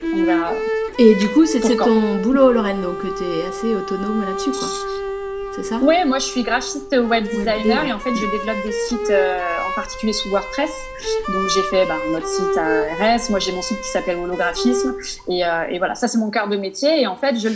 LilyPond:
\new Staff \with { instrumentName = "viola" } { \time 4/4 \tempo 4 = 128 e'4 a'4 b'4 a'4~ | a'4 g'2.~ | g'1~ | g'2. gis'8 ais'8 |
c''4 cis''4 c''8 ais'8 gis'4 | cis''4 c''2~ c''8 a'8 | d''4 c''4 g'4 a'8 b'8 | c''2~ c''8 b'8 g'4 | }